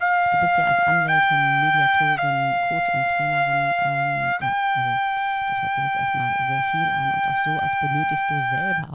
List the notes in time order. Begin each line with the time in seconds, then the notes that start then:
0.00 F5
1.08 G5
2.17 F5
4.40 G5